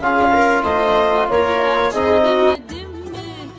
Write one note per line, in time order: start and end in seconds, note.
0.00 0.63 C#4
0.00 1.93 F4
0.00 0.32 G#4
0.00 0.63 F5
0.32 0.63 A#4
0.63 1.26 A3
0.63 1.28 C5
0.63 1.27 D#5
1.29 1.92 A#3
1.29 1.90 A#4
1.29 1.93 C#5
1.90 2.55 C4
1.90 2.55 D#4
1.90 2.22 G#4
1.90 2.55 D#5
2.25 2.55 F#4